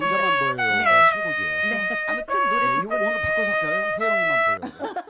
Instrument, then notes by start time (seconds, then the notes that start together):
trumpet
0.00 C#5
0.57 F#5
0.85 E5
1.11 D#5
2.28 C#5
2.90 D#5
3.99 E5